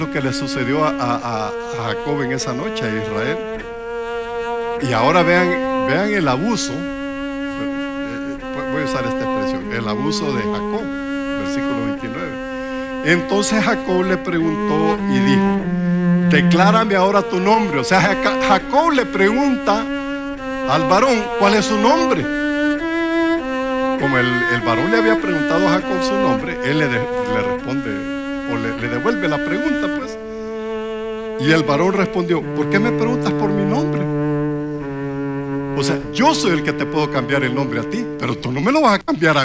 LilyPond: \new Staff \with { instrumentName = "cello" } { \time 4/4 \tempo 4 = 50 cis'4 ais4 a4 ais4 | c'4 cis'2 c'4 | gis4 cis'4 c'2 | gis8 g8 f4 ais4 c'8 cis'8~ |
cis'4 c'8 ais8 c'8 d'8 e'8 c'8 | f'8 e'8 d'8 c'8 b4 cis'4 | d'4 a2 d4~ | d4 cis4 d2 | }